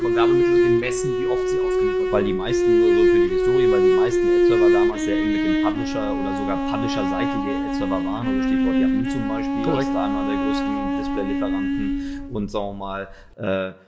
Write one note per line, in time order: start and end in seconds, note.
0.00 0.82 F4
0.84 2.48 F#4
2.48 3.28 F4
3.28 4.09 F#4
4.09 4.92 F4
4.95 5.74 D#4
5.74 8.21 C#4
8.22 9.03 C4
9.03 12.32 C#4